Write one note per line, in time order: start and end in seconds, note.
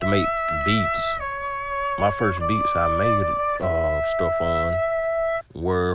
0.00 1.19 E5
1.19 2.39 C#5
2.39 3.59 D5
3.61 5.41 E5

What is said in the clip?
to make beats. My first beats I made uh, stuff on were